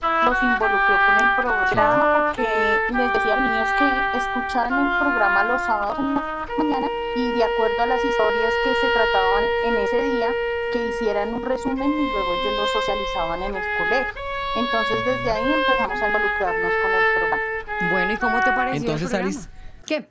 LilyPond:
\new Staff \with { instrumentName = "oboe" } { \time 4/4 \tempo 4 = 102 e'8 fis'8 g'4. fis'8 d'4 | a'4 g'2. | f'2 dis'4 ais'4~ | ais'1~ |
ais'1 | c''2. gis'4 | cis''2 c''4 gis'4 | a'2 gis'4 fis'4 | }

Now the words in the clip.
los involucró con el programa porque les decía a los niños que escucharan el programa los sábados en la mañana y de acuerdo a las historias que se trataban en ese día, que hicieran un resumen y luego ellos lo socializaban en el colegio. Entonces desde ahí empezamos a involucrarnos con el programa. Bueno, ¿y cómo te pareció Entonces, el programa? Aris- ¿Qué?